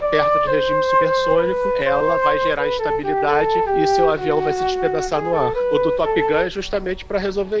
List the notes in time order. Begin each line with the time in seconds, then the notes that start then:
0.00 D5
0.47 C5
1.36 B4
1.84 C5
2.56 B4
2.78 A4
3.03 G4
3.26 A4
3.66 G4
4.16 F#4
5.11 G#4
5.32 A4
5.53 B4
6.03 A4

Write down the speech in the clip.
perto de regime supersônico, ela vai gerar instabilidade e seu avião vai se despedaçar no ar. O do Top Gun é justamente para resolver